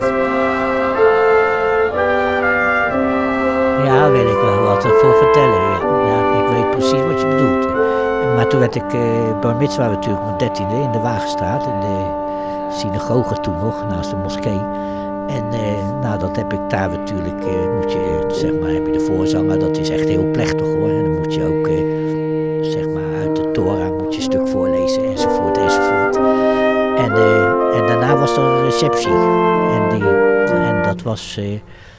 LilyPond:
<<
  \new Staff \with { instrumentName = "trumpet" } { \time 4/4 \tempo 4 = 62 e''4 f''4 g''8 f''8 e''4 | d''4 c''4 d''4 e''4 | fis''4 g''2.~ | g''1~ |
g''1~ | g''1~ | g''2~ g''8 f''8 dis''4 | f''8 dis''8 d''4 c''4 ais'4 | }
  \new Staff \with { instrumentName = "horn" } { \time 4/4 c''2 d''4. c''8 | b'4 a'4 g'2 | a'4 b'2.~ | b'1~ |
b'2 ais'2~ | ais'1~ | ais'4 c''4 ais'16 g'4.~ g'16 | f'2~ f'8 dis'8 d'4 | }
  \new Staff \with { instrumentName = "trombone" } { \time 4/4 g'4 a'4 g'2~ | g'8 f'8 e'4 d'4 c'4~ | c'4 d'2.~ | d'1~ |
d'2. dis'4~ | dis'1~ | dis'2 d'4 dis'4 | c'4 ais4 a4 ais8 d'8 | }
  \new Staff \with { instrumentName = "tuba" } { \time 4/4 c'4 a4 b4 c'4 | g4 a4 b4 c'4 | a4 g2.~ | g1~ |
g2. dis4~ | dis1 | dis'4 c'4 b4 c'4 | a4 ais4 f4 g8 f8 | }
>>